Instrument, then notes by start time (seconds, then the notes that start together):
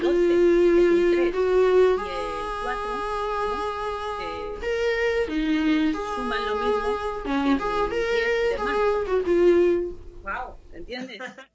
viola
0.00 F4
1.33 F#4
1.97 G#4
4.62 A#4
5.28 D#4
5.93 G#4
7.25 C#4
7.59 G#4
7.90 A#4
8.57 G#4
9.07 F#4
9.25 F4